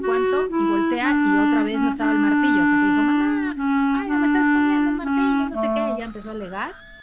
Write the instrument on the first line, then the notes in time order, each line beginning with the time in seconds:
clarinet
0.00 F#4
0.48 E4
1.00 D4
1.70 C#4
1.98 D4
3.55 C#4
4.05 D4
5.01 C#4
5.51 A3